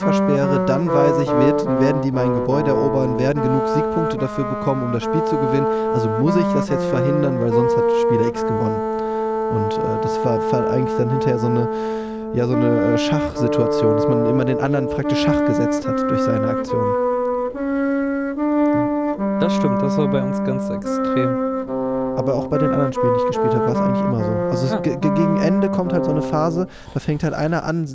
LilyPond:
\new Staff \with { instrumentName = "bassoon" } { \time 4/4 \tempo 4 = 72 g8 fis8 e8 d8 c8 b,8 a,4 | a4 gis4 a4. g8 | f4 ais4 a2~ | a2. d'4 |
d2 d'4 c'4 | b4 cis'4 d'4 g4~ | g4 c'4 c4 c'8 b8 | a8 g8 f4 g4 c4 | }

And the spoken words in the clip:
versperre, dann weiß ich, wird, werden die mein Gebäude erobern, werden genug Siegpunkte dafür bekommen, um das Spiel zu gewinnen. Also muss ich das jetzt verhindern, weil sonst hat Spieler X gewonnen. Und äh, das war, war eigentlich dann hinterher so eine, ja, so eine äh, Schachsituation, dass man immer den anderen praktisch Schach gesetzt hat durch seine Aktionen. Das stimmt, das war bei uns ganz extrem. Aber auch bei den anderen Spielen, die ich gespielt habe, war es eigentlich immer so. Also Ah. ge- ge- gegen Ende kommt halt so eine Phase, da fängt halt einer an,